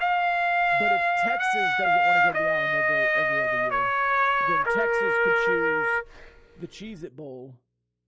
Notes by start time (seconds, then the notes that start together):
0.00 F5
1.39 F#5
1.84 F5
2.33 D#5
3.70 C#5
4.66 A#4